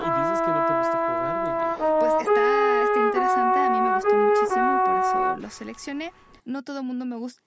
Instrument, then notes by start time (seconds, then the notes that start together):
trombone
0.00 E4
1.79 D#4
2.26 G#4
3.14 F#4
4.03 G#4
4.49 F#4